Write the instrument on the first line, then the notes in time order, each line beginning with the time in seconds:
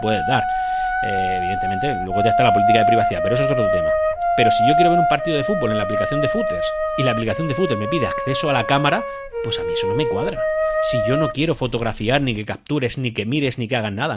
flute
0.00 F#5
2.08 F5
3.10 D#5
4.14 F5
5.17 D#5
7.26 C#5
9.31 A#4
10.32 D#5